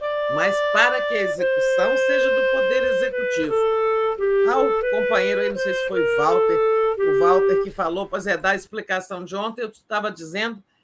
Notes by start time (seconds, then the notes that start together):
0.00 D5
1.38 C5
3.11 B4
3.47 A4
4.18 G4
4.52 A4
4.82 B4
5.55 C5
5.92 A#4
6.27 A4
6.96 G4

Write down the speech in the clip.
mas para que a execução seja do Poder Executivo. Ah, o companheiro aí, não sei se foi Walter, o Walter que falou, pois é, da explicação de ontem, eu estava dizendo